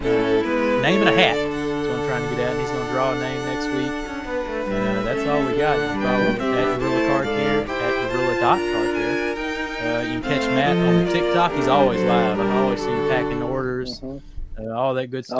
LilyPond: <<
  \new Staff \with { instrumentName = "violin" } { \time 4/4 \tempo 4 = 141 a'4 b'4 cis''4 d''8 fis''8~ | fis''1~ | fis''2. e''4~ | e''4 fis''4 g''4 e''4 |
a''4 f''4 g''4 a''4 | ais''4 gis''4 g''2 | f''4 dis''4 d''4 ais'4 | c''4 ais'4 a'2 | }
  \new Staff \with { instrumentName = "violin" } { \time 4/4 e'2 a'2~ | a'1~ | a'2 b'2 | a'2 b'4 g'4 |
c''4 d''4 c''2 | ais'1 | c''4 a'4 ais'4 d'4 | a'4 g'4 fis'2 | }
  \new Staff \with { instrumentName = "viola" } { \time 4/4 cis'4 b4 e'4 d'4~ | d'1~ | d'1 | cis'4 d'2 c'8 d'8 |
e'4 a'4 g'4 f'4~ | f'2 dis'2 | c'4 f'2 g'4 | d'1 | }
  \new Staff \with { instrumentName = "cello" } { \time 4/4 a4 gis4 a4 d4~ | d1 | d'4. cis'8 b8 a8 g4 | a4 d4 g4 c'8 b8 |
a4 gis,4 e'4 f'4 | d'2 dis'2 | a4 f4 ais4 a8 g8 | fis4 g4 d2 | }
>>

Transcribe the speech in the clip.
in a name in a hat. That's what I'm trying to get at, and he's going to draw a name next week. And uh, that's all we got. You can follow at Gorilla Car Care at Gorilla.car Care. Uh, you can catch Matt on the TikTok. He's always live. I always see him packing orders, Mhm. uh, all that good stuff.